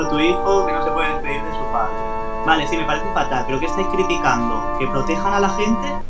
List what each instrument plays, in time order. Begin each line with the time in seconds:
0.00 bassoon A#3, trombone D4, flute D5 G5
1.21 bassoon A3, trombone E4, flute C#5 A5
3.60 bassoon D4, trombone F4, flute D5
4.81 bassoon G3, flute A#5